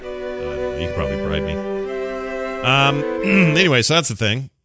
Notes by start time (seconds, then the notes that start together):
0.00 B3 F#4 B4 D5
0.91 G3 G4
1.83 C4 C5 E5
2.75 B3 E4 A4 C5
3.23 A3